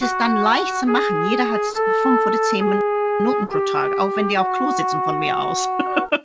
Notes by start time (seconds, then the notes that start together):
0.00 F#4
0.87 G#4
1.74 A4
2.59 G#4
3.51 G4
4.35 F#4